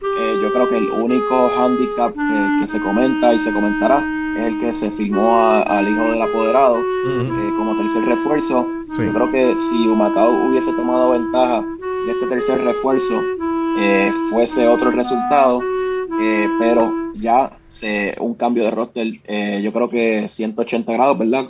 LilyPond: \new Staff \with { instrumentName = "clarinet" } { \time 4/4 \tempo 4 = 112 g'2 gis'2 | d'4 dis'2.~ | dis'4. fis'4 dis'4 gis'8~ | gis'8 fis'4 e'2~ e'8~ |
e'8 dis'4 e'2~ e'8~ | e'2 fis'4 gis'4 | fis'4 e'2 dis'4 | b4 fis'4 e'2 | }